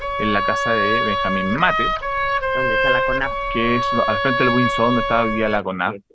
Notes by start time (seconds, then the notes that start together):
0.00 C#5
1.59 D#5
2.01 C#5
2.41 C5
3.22 C#5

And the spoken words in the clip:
en la casa de Benjamín Mate, Donde está la CONAF. que es al frente del Windsor, donde estaba hoy día la CONAF,